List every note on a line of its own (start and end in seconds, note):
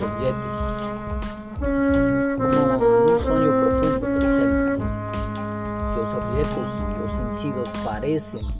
0.00 1.57 G#3
1.60 2.38 C#4
2.38 2.78 C4
2.79 3.19 A#3
3.24 4.00 C4
4.00 4.78 C#4
4.78 8.38 G#3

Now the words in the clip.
objetos. Como num sonho profundo, por exemplo. Se os objetos que os sentidos parecem